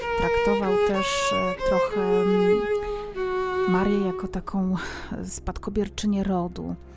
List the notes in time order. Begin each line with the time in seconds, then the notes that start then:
0.00 A#4
0.65 G#4
0.94 C#5
1.59 C5
1.90 G#4
3.13 F#4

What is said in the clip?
Traktował też e, trochę mm, Marię jako taką spadkobierczynię rodu